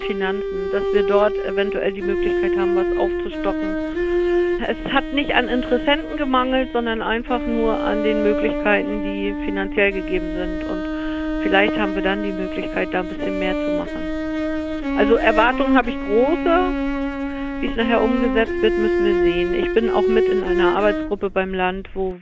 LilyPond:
\new Staff \with { instrumentName = "viola" } { \time 4/4 \tempo 4 = 91 g'2. f'4~ | f'4 dis'4 f'4 dis'4~ | dis'2. d'4~ | d'2. dis'4~ |
dis'1 | d'4 dis'4. cis'8 dis'8 c'8 | cis'2. c'4 | f'2 fis'4 f'8 dis'8 | }